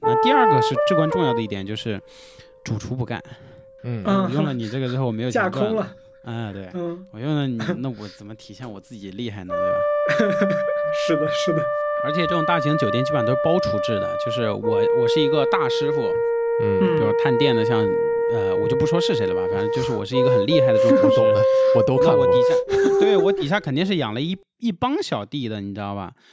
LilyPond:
\new Staff \with { instrumentName = "horn" } { \time 4/4 \tempo 4 = 82 a'4 d''8 ais'8 c''2~ | c''1~ | c''1~ | c''4 d''2.~ |
d''1 | ais'1~ | ais'2.~ ais'8 b'8 | c''2 b'4 g'4 | }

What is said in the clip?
那第二个是至关重要的一点，就是主厨不干。嗯用了你这个之后，我没有 架空了。啊，对，嗯，我用了你， 那我怎么体现我自己厉害呢？对吧？是的，是的。而且这种大型酒店基本上都是包厨制的，就是我我是一个大师傅，嗯，嗯比如探店的像，呃，我就不说是谁了吧，反正就是我是一个很厉害的这种 厨师。我懂的，我都那看过。我底下，对我底下肯定是养了一一帮小弟的，你知道吧？